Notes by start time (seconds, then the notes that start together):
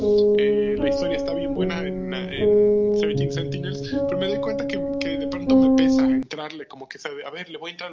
0.00 G#3
0.79 C#4
1.56 F#3
2.39 G#3
3.13 C#3
3.91 C#4
5.47 C4